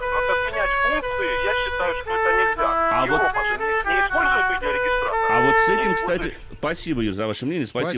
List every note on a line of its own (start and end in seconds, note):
0.00 0.51 B4
0.52 1.02 C#5
1.02 2.03 B4
2.06 2.56 A4
2.56 3.07 E4
3.07 3.33 F#4
3.33 3.58 G#4
3.58 3.84 A4
3.84 4.09 G4
4.09 4.60 F#4
4.61 5.11 B4
5.11 6.13 A4